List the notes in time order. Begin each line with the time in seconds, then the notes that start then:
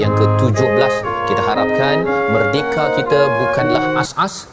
0.00 G#2 C4 D#4 G#4
0.53 G#3 G#4 C5 D#5
1.03 A#3 F4 A#4 C#5
1.52 C4 D#4 G#4 D#5
2.03 C#4 F5
2.53 A#3 A#4 F#5
2.77 D#4 C5
3.05 F4 C#5 G#5
3.55 D#3 F#4 F#5
3.80 C5